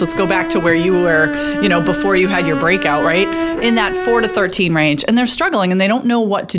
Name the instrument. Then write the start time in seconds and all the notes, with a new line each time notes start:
cello
0.00 E4
0.88 D4
2.23 C#4
2.69 D4
3.11 E4
3.59 F#4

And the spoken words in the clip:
Let's go back to where you were, you know, before you had your breakout, right? In that 4 to 13 range and they're struggling and they don't know what to